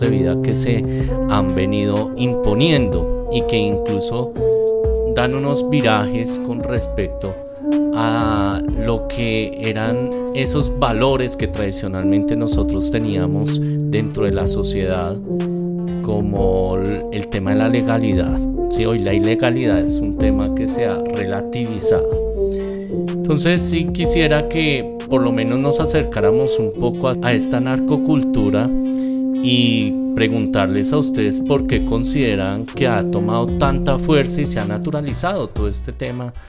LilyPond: \new Staff \with { instrumentName = "tuba" } { \time 4/4 \tempo 4 = 55 c4 c'4 b4 ais4 | a4 b4 cis'4 d'4 | cis'4 b4 cis'4 d'4 | d4 g4 f4 ais4 |
c'4 f'8 e'8 d'8 c'8 ais4 | a8 g8 f4 ais4 c'8 ais8 | a8 f8 c'2.~ | c'2 f2 | }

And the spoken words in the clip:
de vida que se han venido imponiendo y que incluso dan unos virajes con respecto a lo que eran esos valores que tradicionalmente nosotros teníamos dentro de la sociedad como el tema de la legalidad. Sí, hoy la ilegalidad es un tema que se ha relativizado. Entonces sí quisiera que por lo menos nos acercáramos un poco a, esta narcocultura y preguntarles a ustedes por qué consideran que ha tomado tanta fuerza y se ha naturalizado todo este tema